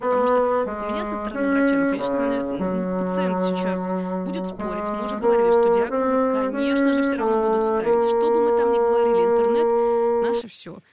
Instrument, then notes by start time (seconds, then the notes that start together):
bassoon
0.00 B3
0.65 G#3
1.33 C#4
1.97 C#3
2.58 F#3
4.58 G#3
5.21 A#3
5.90 C4
6.52 C#4
7.17 A3
7.83 A#3